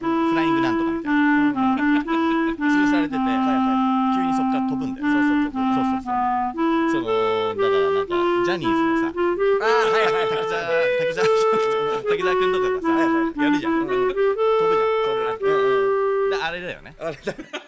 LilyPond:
\new Staff \with { instrumentName = "clarinet" } { \time 4/4 \tempo 4 = 117 e'2 d'4 c'8 d'8 | e'4 d'4 c'2~ | c'4.~ c'16 d'4 c'4 b16~ | b8. e'4 a'4 g'4 f'16~ |
f'8. e'4 f'8 g'8 a'4~ a'16~ | a'8. b'4 a'4.~ a'16 gis'16 fis'16~ | fis'4 e'4 d'8 e'8 fis'8 g'8 | a'2 g'2 | }